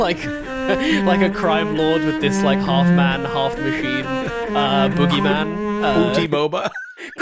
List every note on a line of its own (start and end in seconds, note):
0.00 0.20 D#4
0.20 0.43 D4
0.45 0.90 C4
0.90 1.32 G3
1.32 1.77 G#3
1.77 2.21 D#4
2.21 2.65 G3
2.67 3.11 F3
3.12 3.56 A#3
3.56 3.79 D#4
3.82 4.04 D4
4.04 4.26 C4
4.26 4.47 A#3
4.47 4.69 G#3
4.69 4.91 G3
4.92 5.14 F3
5.14 5.36 G3
5.37 6.26 G#3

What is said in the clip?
like, like a crime lord with this like half man, half machine, uh boogeyman. Uh, Moba.